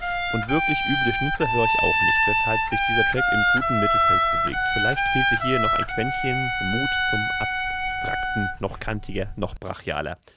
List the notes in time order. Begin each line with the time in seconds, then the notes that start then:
0.00 F5
0.48 G5
1.39 A5
2.70 G5
3.16 F5
3.60 E5
4.52 F#5
4.95 G5
5.40 E5
5.87 F#5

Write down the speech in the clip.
Und wirklich üble Schnitzer höre ich auch nicht, weshalb sich dieser Track im guten Mittelfeld bewegt. Vielleicht fehlte hier noch ein Quäntchen Mut zum Abstrakten, noch kantiger, noch brachialer.